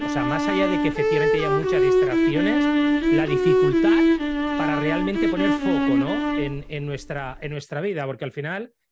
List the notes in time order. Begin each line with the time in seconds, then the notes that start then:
0.00 D4
0.95 A4
1.39 G4
1.63 F#4
2.11 E4
2.33 D4
3.01 E4
3.27 F#4
3.72 E4
4.18 D4
5.14 E4
5.36 D4
5.59 C#4
6.06 D4